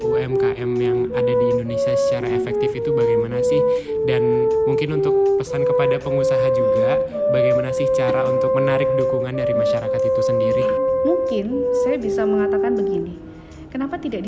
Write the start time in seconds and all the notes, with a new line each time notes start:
0.00 A4
0.29 G4
0.57 F#4
1.09 B4
1.65 C#5
2.19 F#4
2.46 G#4
2.74 A#4
3.29 B4
3.85 A4
4.90 G4
5.46 B4
6.01 C5
7.11 D5
7.66 C5
9.32 D5
9.83 C5
11.49 B4
12.00 G4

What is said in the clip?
UMKM yang ada di Indonesia secara efektif itu bagaimana sih? Dan mungkin untuk pesan kepada pengusaha juga bagaimana sih cara untuk menarik dukungan dari masyarakat itu sendiri? Mungkin saya bisa mengatakan begini kenapa tidak